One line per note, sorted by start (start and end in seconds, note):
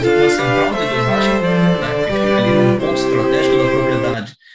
0.00 0.74 D4
0.00 0.36 F4
0.00 0.34 A4
0.00 0.71 F5
0.36 0.71 G4
0.36 0.68 B4
0.68 2.09 A4
0.68 2.06 C5
0.68 1.40 E5
0.74 1.07 A3
1.07 1.41 G3
1.41 1.75 F3
1.41 2.78 D5
1.77 2.08 D3
2.08 2.77 G3
2.08 2.43 G4
2.08 2.79 B4
2.44 2.78 F4
2.78 4.14 C3
2.78 4.14 E4
2.78 4.14 G4
2.78 4.14 C5